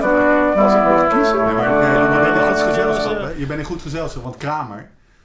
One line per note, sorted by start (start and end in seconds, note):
0.00 0.54 B3
0.00 0.55 D4
0.00 0.55 F#4
0.00 1.08 D5
0.54 0.81 G3
0.54 1.08 B3
0.54 1.62 E4
0.82 1.09 E3
1.08 3.23 A3
1.08 1.36 A3
1.08 1.61 C#5
1.36 1.63 A2
1.61 3.25 D3
1.61 3.23 F#4
1.61 3.21 D5